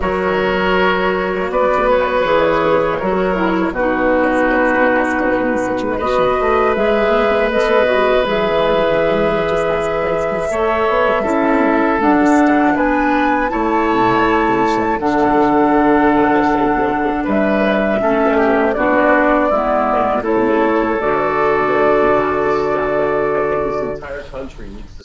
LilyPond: <<
  \new Staff \with { instrumentName = "flute" } { \time 4/4 \tempo 4 = 80 cis''2 d''8 cis''4.~ | cis''4 b'2. | dis''4 e''4 dis''4 e''4~ | e''1 |
fis''4 gis''4 a''2 | fis''2. e''4~ | e''4 d''2 cis''4 | d''1 | }
  \new Staff \with { instrumentName = "oboe" } { \time 4/4 ais'2 b'2 | ais'4 fis'2. | b'1~ | b'2 cis''4 a'4~ |
a'4 b'4 cis''2 | a'2. b'4 | a'8 g'8 fis'4 e'4 a'4~ | a'1 | }
  \new Staff \with { instrumentName = "clarinet" } { \time 4/4 fis'2. gis'4 | fis'8 e'8 dis'2. | fis'4 gis'4 a'8 fis'8 gis'4~ | gis'2 a'4 e'4 |
d'2 e'2 | d'1 | cis'4 d'4 b4 e'4 | fis'1 | }
  \new Staff \with { instrumentName = "bassoon" } { \time 4/4 fis2 b4 e4 | fis4 b,2. | b8 a8 gis4 b4 e4~ | e2 a8 b8 cis'4 |
d'4 b4 a2 | d2. g4 | a4 b4 gis4 a4 | d1 | }
>>